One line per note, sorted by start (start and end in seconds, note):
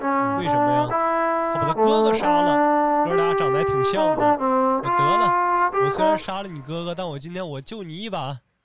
0.00 0.44 C#4
0.44 0.88 D4
0.90 1.75 E4
1.75 2.19 A3
2.23 3.09 D4
3.09 3.95 G4
3.95 4.17 D#4
4.19 4.39 D4
4.39 4.83 C4
4.83 5.72 F4
5.73 5.95 G4
5.98 6.20 D#4